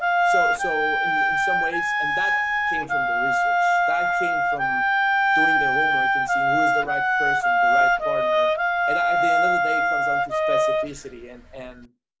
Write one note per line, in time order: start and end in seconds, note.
0.00 0.57 F5
0.58 1.70 G5
1.70 2.85 G#5
2.88 4.57 F5
4.57 6.27 G5
6.27 6.84 F5
6.86 7.41 F#5
7.41 7.98 F5
7.99 8.56 D#5
8.56 10.28 F5
10.29 10.86 D#5